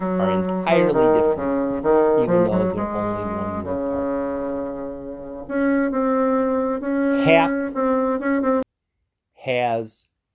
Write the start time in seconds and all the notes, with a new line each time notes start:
0.00 F#3
0.68 F3
0.92 D#3
1.36 C#3
1.83 D#3
2.26 F3
2.50 F#3
2.76 G#3
3.63 C#3
5.48 C#4
5.91 C4
6.80 C#4
7.74 C4
8.19 C#4
8.42 C4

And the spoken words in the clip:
are entirely different, even though they're only one year apart. Happ has